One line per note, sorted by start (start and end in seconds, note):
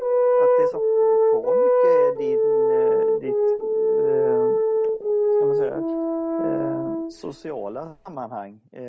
0.00 0.71 B4
0.72 1.43 A4
1.43 2.14 B4
2.15 3.22 A4
3.22 3.58 G#4
3.59 5.00 A4
5.00 5.71 G#4
5.71 7.14 E4